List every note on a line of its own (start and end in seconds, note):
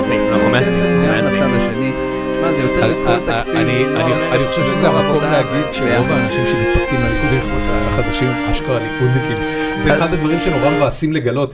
0.00 0.29 G#3
0.00 1.14 C4
0.00 0.59 D#4
0.00 0.58 C5
0.29 0.58 G3
0.58 1.15 F3
0.58 1.14 G#4
0.58 1.72 D5
1.14 1.71 G3
1.14 1.73 B3
1.14 1.42 G4
1.45 1.72 F4
1.71 3.42 C3
1.71 3.42 G3
1.71 3.44 D#4
1.71 3.43 C5
3.42 3.99 C4
3.42 4.57 C4
3.42 4.01 G4
3.42 4.59 D#5
4.03 5.72 G4
4.03 4.84 C5
4.57 5.14 G3
4.57 5.16 D5
4.84 5.13 B4
5.15 5.43 C4
5.15 8.00 C5
5.15 5.73 D#5
5.43 5.72 A#3
5.72 5.99 G#3
5.72 6.29 C4
5.72 6.01 F5
5.99 6.28 G3
5.99 6.29 G5
6.29 6.59 G#3
6.29 6.86 F4
6.29 6.86 G#5
6.59 6.87 A#3
6.86 7.16 C4
6.86 8.01 D#4
6.86 7.43 G5
7.16 7.43 A#3
7.43 8.00 G#3
7.43 8.61 F5
8.00 8.57 A#3
8.00 8.58 D4
8.00 10.60 A#4
8.58 9.73 D#3
8.58 10.30 D#4
8.58 10.29 G5
9.73 10.01 G3
10.01 10.29 D#3
10.29 10.85 A#3
10.29 10.85 D4
10.29 10.85 F5
10.61 10.85 G#4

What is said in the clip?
תנו כסף גם. לצד השני. תשמע, זה יותר אני- מכל אני- תקציב נוער מרץ אני חושב שזה ונוער המקום עבודה להגיד שרוב. האנשים שמתפקדים לליכודים החדשים הם אשכרה ליכודניקים. זה אחד הדברים שנורא מבאסים לגלות.